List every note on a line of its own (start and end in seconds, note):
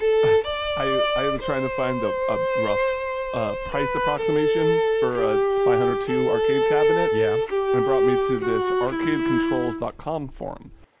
0.00 0.44 A4
0.44 1.38 D5
1.40 3.72 C5
3.72 4.18 B4
4.18 5.11 A4
5.15 6.07 G4
6.07 7.48 A4
7.50 8.41 G4
8.41 8.88 F#4
8.91 9.84 E4